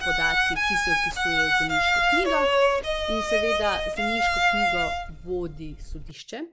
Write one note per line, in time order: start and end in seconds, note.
0.00 0.55 F#5
0.55 1.12 G#5
1.16 1.69 F#5
1.69 2.24 F5
2.24 2.81 C#5
2.83 3.96 D#5
3.96 5.09 F5